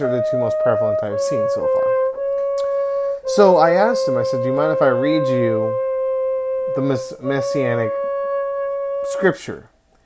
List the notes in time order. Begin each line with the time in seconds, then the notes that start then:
0.00 D#5
1.08 C#5
1.59 C5
2.14 C#5
3.23 C5
7.22 C#5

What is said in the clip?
are the two most prevalent I've seen so far. So I asked him, I said, Do you mind if I read you the mess- messianic scripture?